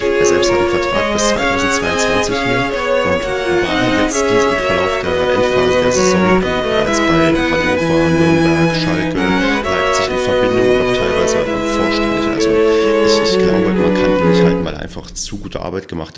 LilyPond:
<<
  \new Staff \with { instrumentName = "violin" } { \time 4/4 \tempo 4 = 131 cis''2 dis''4 f''8 fis''8 | gis''4 f''4 cis''4 fis''4~ | fis''4 e''2 dis''4~ | dis''4 cis''4 dis''4 e''4 |
fis''4 gis''2. | fis''4 e''4 dis''2~ | dis''4 e''2 cis''4~ | cis''2 b'2 | }
  \new Staff \with { instrumentName = "violin" } { \time 4/4 gis'4 ais'8 cis''4 c''8 cis''4 | dis''4 cis''2. | dis''4 cis''2 b'4~ | b'4. ais'8 b'2~ |
b'1 | ais'8 c''16 b'16 cis''4 b'2~ | b'2. a'4~ | a'2 gis'8 fis'8 gis'4 | }
  \new Staff \with { instrumentName = "viola" } { \time 4/4 f'2 gis'2~ | gis'2. fis'8 f'8 | dis'4 gis'4 fis'2~ | fis'2. e'4~ |
e'8 dis'8 e'2 dis'4 | cis'4 fis'2.~ | fis'4 e'2.~ | e'4 fis'8 e'8 d'4 cis'4 | }
  \new Staff \with { instrumentName = "cello" } { \time 4/4 cis'8 c'8 ais4 gis4 cis'4 | c'4 cis'4 b4 ais4 | c'4 cis'4 ais4 b4 | b,4 fis4 b8 a8 gis8 e8 |
b4 e2. | fis8 gis8 ais4 b4 b,4 | a4 gis2 a4 | gis4 fis2 f4 | }
>>